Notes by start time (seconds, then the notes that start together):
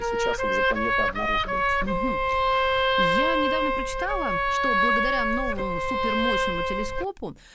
0.00 A#4
0.37 C5
0.74 C#5
1.14 D#5
1.46 C#5
1.86 C5
4.07 C#5
5.57 C5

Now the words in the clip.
сейчас экзопланеты обнаруживаются. Угу. Я недавно прочитала, что благодаря новому супермощному телескопу